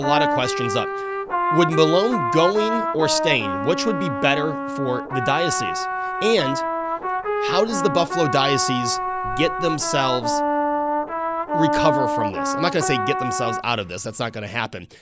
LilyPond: \new Staff \with { instrumentName = "trombone" } { \time 4/4 \tempo 4 = 141 d'4 g'2 f'4 | g'4 f'4 e'4 dis'4 | cis'1 | fis'2. e'4~ |
e'8 fis'8 gis'4 cis'4 fis'4~ | fis'2. e'4 | d'2 e'4 d'4~ | d'4 cis'4 fis'2 | }